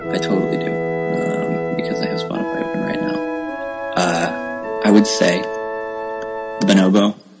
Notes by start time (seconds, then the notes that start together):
0.00 E3 B3 G#4 E5
1.74 A4
2.30 E4 B4 G#5
2.92 D#4
3.45 C#4 C#5
4.04 B3
4.62 A3 A5